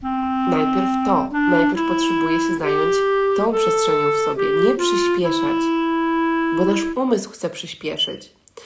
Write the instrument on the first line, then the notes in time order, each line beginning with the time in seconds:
clarinet
0.02 C4
1.30 D4
1.74 E4
2.62 G4
3.50 A4
4.36 G4
4.77 F4
5.21 E4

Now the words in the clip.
najpierw to, najpierw potrzebuję się zająć tą przestrzenią w sobie, nie przyspieszać, bo nasz umysł chce przyspieszyć.